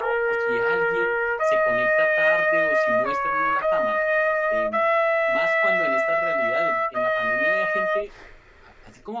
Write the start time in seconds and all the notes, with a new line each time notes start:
0.00 A#4
1.39 D#5
3.05 C#5
3.61 D#5
4.72 E5
6.94 D#5